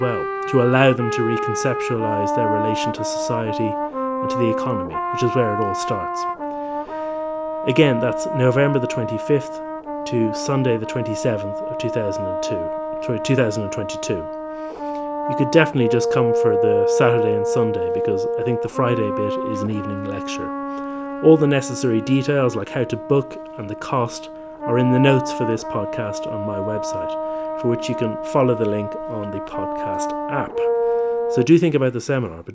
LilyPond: \new Staff \with { instrumentName = "trombone" } { \time 4/4 \tempo 4 = 61 g'4 gis'4 d'4 dis'8 d'8 | c'4 f'4. d'8 dis'4~ | dis'2 d'4 dis'4~ | dis'2. d'4 |
ais2. c'4 | cis'2. dis'4~ | dis'4 d'4 dis'2~ | dis'2 d'4 ais4 | }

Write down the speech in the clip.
well, to allow them to reconceptualize their relation to society and to the economy, which is where it all starts. Again, that's November the 25th to Sunday the 27th of 2002, sorry, 2022. You could definitely just come for the Saturday and Sunday because I think the Friday bit is an evening lecture. All the necessary details, like how to book and the cost, are in the notes for this podcast on my website, for which you can follow the link on the podcast app. So do think about the seminar, but